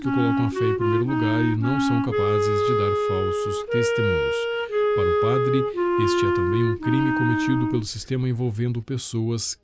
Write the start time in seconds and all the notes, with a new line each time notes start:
0.00 C#4
0.52 F#4
0.78 F4
1.04 D#4
1.58 C#4
2.08 G#4
3.67 A#4
4.69 G#4
5.73 F4
6.78 D#4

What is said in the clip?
que colocam a fé em primeiro lugar e não são capazes de dar falsos testemunhos. Para o padre, este é também um crime cometido pelo sistema envolvendo pessoas